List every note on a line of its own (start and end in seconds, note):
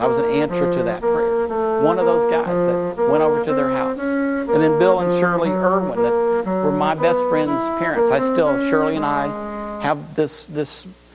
0.00 0.48 A#3
0.48 0.98 F3
1.01 1.48 A#3
1.48 1.98 A3
1.98 2.44 A#3
2.44 2.94 F3
2.96 3.46 A#3
3.47 3.96 C4
3.96 4.45 C#4
4.46 4.96 A#3
4.97 5.43 F3
5.43 5.93 F#3
5.94 6.44 A#3
6.45 6.94 F#3
6.97 7.45 B3
7.45 7.94 E4
7.94 8.17 A#3
8.17 8.41 C4
8.44 8.94 C#4
8.94 9.89 G#3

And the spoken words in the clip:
I was an answer to that prayer. One of those guys that went over to their house. And then Bill and Shirley Irwin, that were my best friend's parents. I still, Shirley and I, have this, this